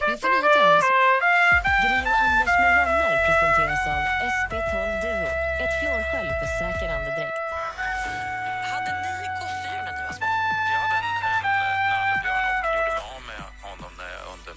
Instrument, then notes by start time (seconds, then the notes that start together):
trumpet
0.00 D5
0.22 C5
0.42 D5
0.81 C5
1.20 F5
1.63 G5
2.04 A5
2.45 F5
2.85 E5
3.67 F#5
4.50 E5
7.76 F#5
10.20 A5
11.02 A#5
11.22 A5
11.42 G5
12.23 F#5
12.63 E5